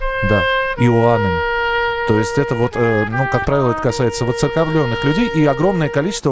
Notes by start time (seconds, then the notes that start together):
0.00 C5
0.76 A#4
2.71 G#4
3.11 G4
3.47 D#4
3.88 A#4